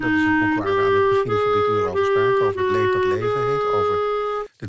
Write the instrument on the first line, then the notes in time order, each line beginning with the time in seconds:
clarinet
0.00 D#4
0.63 G4
1.26 G#4
1.92 G4
2.54 F#4
3.19 G#4